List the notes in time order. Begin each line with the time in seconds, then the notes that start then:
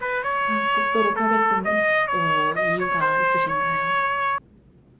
0.00 B4
0.23 C#5
1.15 A4
1.64 D#5
2.07 C#5
2.55 D#5
2.79 C#5
3.01 C5
3.47 C#5